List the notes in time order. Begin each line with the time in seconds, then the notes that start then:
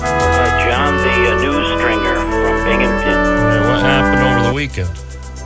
0.00 E3 B3 G#4 E5
0.74 F#3 F#4 A4 D5
1.50 G#3 E4 B4
2.25 A3 A4 C#5
2.64 G3
3.02 F#3 D4 D5
3.78 G3 G4 B4